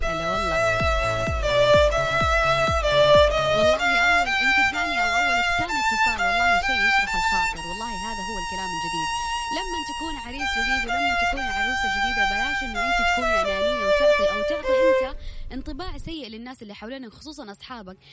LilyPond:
\new Staff \with { instrumentName = "violin" } { \time 4/4 \tempo 4 = 127 e''2. d''4 | e''2 d''4 dis''4 | f''4 g''4 f''2 | a''4 f''4 g''4 a''4 |
ais''1~ | ais''2 g''4 f''4 | g''2. f''4 | e''8 d''2~ d''8 c''4 | }